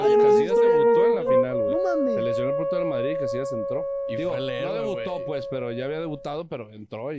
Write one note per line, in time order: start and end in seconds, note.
0.00 0.48 G#4
0.48 1.22 A#4
1.25 1.48 C5
1.48 6.39 C#5